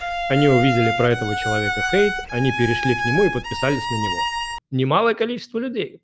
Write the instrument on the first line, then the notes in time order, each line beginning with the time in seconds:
violin
0.00 F5
1.10 F#5
2.29 G#5
3.44 A#5